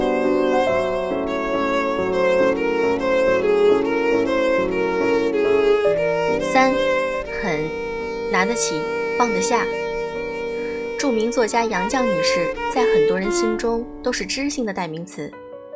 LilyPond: \new Staff \with { instrumentName = "violin" } { \time 4/4 \tempo 4 = 141 c''2. cis''4~ | cis''4 c''4 ais'4 c''4 | gis'4 ais'4 c''4 ais'4~ | ais'8 gis'4. ais'4 c''4~ |
c''4 ais'2.~ | ais'1~ | ais'2. a'8 ais'8 | c''4. ais'8 a'4 f'4 | }